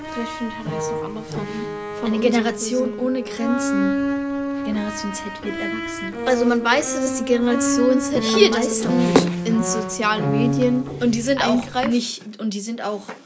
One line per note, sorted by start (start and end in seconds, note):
0.00 0.66 D#4
0.66 1.35 D#3
1.36 3.37 G#3
3.37 4.73 C#4
4.74 5.43 D#4
5.45 6.12 E4
6.12 6.81 A#3
6.81 7.46 C4
7.46 8.14 C#4
8.14 8.83 A3
8.85 9.53 F3
9.53 10.20 F#3
10.20 10.88 C#3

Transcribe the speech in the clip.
vielleicht findet er jetzt noch andere Fakten. Von Eine Generation ohne Grenzen. Generation Z wird erwachsen. Also man weiß ja, dass die Generation Z Hier, am das ist doch meisten gut. in soziale Medien Und die sind auch Eingreifen? nicht und die sind auch